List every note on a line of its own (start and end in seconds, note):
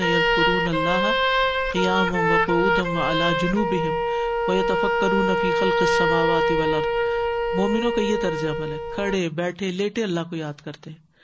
0.00 0.69 A#4
0.72 1.75 C5
1.75 2.10 A#4
2.13 2.47 A4
2.47 2.82 A#4
2.84 3.54 C5
3.55 9.18 A#4